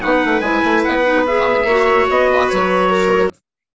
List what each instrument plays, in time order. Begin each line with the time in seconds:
0.00 bassoon B3, clarinet D#4, viola B4, trumpet F#5
0.24 bassoon A3
0.40 bassoon G#3, clarinet E4, trumpet G#5
0.64 bassoon A3
0.84 bassoon B3, trumpet F#5
1.04 clarinet D#4
1.26 clarinet G#4, trumpet E5
1.64 bassoon A#3, clarinet F#4, viola C#5
2.10 bassoon B3, trumpet D#5
2.29 viola B4
2.48 bassoon F#3, trumpet C#5
2.89 viola A#4